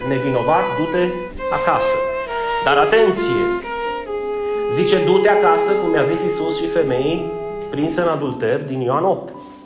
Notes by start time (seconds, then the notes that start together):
0.00 B4
1.37 C5
2.27 A#4
2.70 G#4
2.94 F#4
3.16 F4
3.63 A#4
4.05 G#4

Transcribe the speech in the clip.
Nevinovat, du-te acasă. Dar atenție! Zice, du-te acasă, cum mi-a zis Isus și femeii prinse în adulter din Ioan 8.